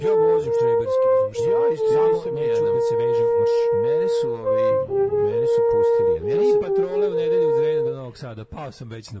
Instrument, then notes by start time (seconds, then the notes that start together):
horn
0.00 A4
0.43 A#4
0.84 C5
1.34 A#4
1.76 A4
2.21 A#4
4.42 C5
4.88 G4
5.08 G#4
5.31 A#4
6.20 G#4
6.65 G4
6.90 G#4
7.10 A#4